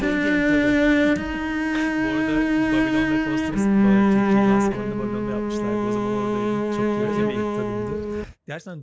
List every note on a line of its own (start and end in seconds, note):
0.00 1.17 D4
1.17 3.52 D#4
3.53 4.71 G3
4.73 8.24 G#3